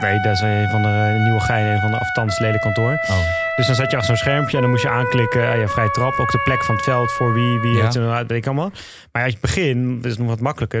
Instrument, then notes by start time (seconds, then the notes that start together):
trumpet
0.00 F#5
2.26 E5
4.53 B4
5.66 C#5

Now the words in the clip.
Nee, dat is een van de nieuwe gein, een van de afstands lelijk kantoor. Oh. Dus dan zat je achter zo'n schermpje en dan moest je aanklikken. Ah ja, vrije trap. Ook de plek van het veld voor wie, wie Ja. nou uit, weet ik allemaal. Maar als je begin, dat is nog wat makkelijker.